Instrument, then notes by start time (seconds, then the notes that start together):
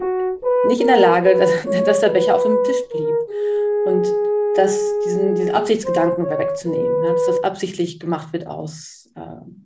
horn
0.00 F#4
0.42 B4
0.78 A#4
1.22 B4
1.64 C#5
2.04 B4
2.90 A#4
3.28 G#4
5.83 C5
6.20 C#5
6.64 B4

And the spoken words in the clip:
nicht in der Lage, dass, dass der Becher auf dem Tisch blieb. Und das, diesen, diesen Absichtsgedanken wegzunehmen, ja, dass das absichtlich gemacht wird aus, äh,